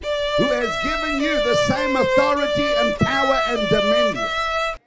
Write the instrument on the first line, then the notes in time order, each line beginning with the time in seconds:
violin
0.03 D5
0.60 E5
1.19 D5
1.75 C5
2.36 D5
2.99 E5
3.55 D5
4.14 E5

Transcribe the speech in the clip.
who has given you the same authority and power and dominion.